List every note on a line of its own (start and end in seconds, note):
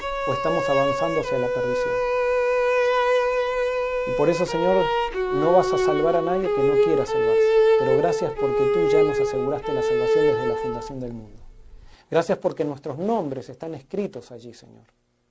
0.00 1.23 C#5
1.23 4.45 B4
4.46 5.11 A#4
5.14 6.43 F#4
6.44 7.07 G#4
7.07 8.35 A4
8.35 9.62 G#4
9.62 10.91 A4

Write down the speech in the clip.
o estamos avanzando hacia la perdición. Y por eso, Señor, no vas a salvar a nadie que no quiera salvarse. Pero gracias porque tú ya nos aseguraste la salvación desde la fundación del mundo. Gracias porque nuestros nombres están escritos allí, Señor.